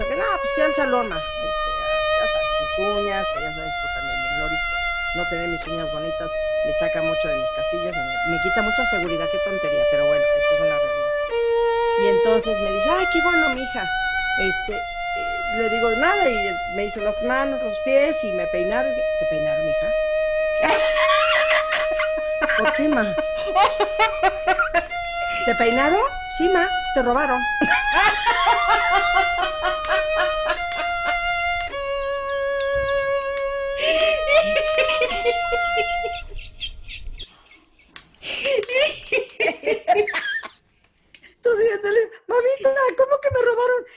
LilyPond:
\new Staff \with { instrumentName = "violin" } { \time 4/4 \tempo 4 = 53 cis''4 dis''2 f''4~ | f''4 dis''2 f''4 | d''2 ais'4 dis''8 f''8 | fis''4 f''2 dis''4~ |
dis''1~ | dis''2 f''4 fis''4 | gis''4 f''4 dis''4 f''4 | cis''2 dis''4 f''4 | }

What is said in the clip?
O que, no, pues fui al salón, ma. Este, ya sabes, mis uñas, que ya sabes tú también, mi Gloris, que no tener mis uñas bonitas me saca mucho de mis casillas y me, me quita mucha seguridad, qué tontería, pero bueno, esa es una realidad. Y entonces me dice, ay, qué bueno, mi hija. Este, eh, le digo, nada, y me hice las manos, los pies, y me peinaron. y- ¿Te peinaron, hija? ¿Por qué, ma? ¿Te peinaron? Sí, ma, te robaron. Tú diciéndole, mamita, ¿cómo que me robaron?